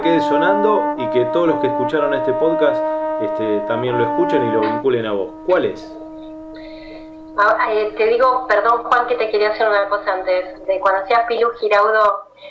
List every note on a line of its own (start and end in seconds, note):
0.00 0.96 D4
0.96 1.45 D#4
1.45 1.93 D4
1.93 3.86 D#4
3.90 4.83 D4
4.83 11.60 D#4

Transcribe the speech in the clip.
quede sonando y que todos los que escucharon este podcast este, también lo escuchen y lo vinculen a vos. ¿Cuál es? Ah, eh, te digo, perdón Juan, que te quería hacer una cosa antes. De cuando hacías Pilu Giraudo,